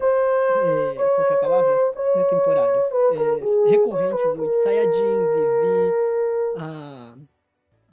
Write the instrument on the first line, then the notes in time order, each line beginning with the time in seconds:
horn
0.00 C5
0.96 C#5
1.44 C5
1.95 C#5
2.91 B4
3.15 A#4
3.41 G#4
3.90 C#5
4.11 B4
4.38 A#4